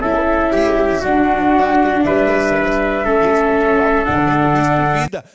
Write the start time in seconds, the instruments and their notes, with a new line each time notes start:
0.00 tuba C#4, viola E4, trumpet A4, flute E5
0.52 trumpet G4
1.00 viola D4, tuba D4, trumpet F#4, flute F#5
2.04 tuba G3, trumpet B4, flute E5
3.04 tuba A3, viola C#4, trumpet A4
4.04 tuba D3, viola D4, flute F#5